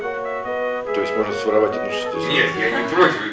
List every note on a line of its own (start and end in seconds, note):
0.00 0.43 A#3
0.00 0.85 F#4
0.00 0.44 C#5
0.00 0.21 F#5
0.24 0.44 E5
0.44 0.86 B3
0.44 1.28 B4
0.44 0.86 D#5
0.85 1.28 G#3
0.85 1.27 G#4
0.85 1.26 E5
1.26 1.69 A#3
1.26 1.89 F#4
1.26 1.91 C#5
1.26 1.47 F#5
1.49 1.70 E5
1.69 2.11 B3
1.69 2.13 D#5
1.89 2.00 G#4
1.89 2.53 B4
2.05 2.12 A4
2.12 2.53 E3
2.12 2.53 G#4
2.12 2.94 C#5
2.53 2.94 F#3
2.53 2.74 F#4
2.53 2.94 A#4
2.74 2.94 E4